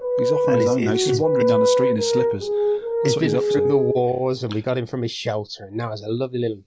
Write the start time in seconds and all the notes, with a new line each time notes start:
0.00 B4
0.81 F#4
1.20 B4
1.97 A#4
2.40 G#4
2.82 A#4
3.22 G#4